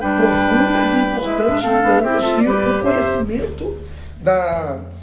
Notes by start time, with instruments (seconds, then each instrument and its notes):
0.00 bassoon G3, clarinet D4, oboe B4, flute G5
1.20 bassoon G#3, clarinet E4, flute E5
1.46 clarinet D4
1.61 bassoon A3, clarinet C4, oboe A4, flute F5
1.81 bassoon B3, clarinet D4
2.00 bassoon C4, clarinet E4, oboe G4, flute E5
2.21 clarinet F4, oboe A4
2.39 flute D5
2.45 bassoon G3, clarinet G4, oboe B4
2.83 bassoon C3, oboe C5, flute E5